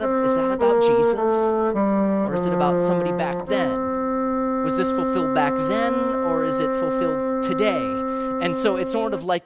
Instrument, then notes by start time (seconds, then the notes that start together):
bassoon
0.00 C4
0.58 A#3
1.15 A3
1.73 G3
2.29 F3
3.45 C4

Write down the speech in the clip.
a, is that about Jesus? Or is it about somebody back then? Was this fulfilled back then, or is it fulfilled today? And so it's sort of like